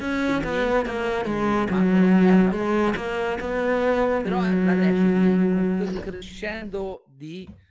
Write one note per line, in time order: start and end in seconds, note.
0.00 0.42 C#4
0.43 0.85 B3
0.85 1.25 A#3
1.25 1.67 G#3
1.70 2.52 F#3
2.52 2.94 G#3
2.96 3.38 A#3
3.40 4.24 B3
4.26 5.95 F#3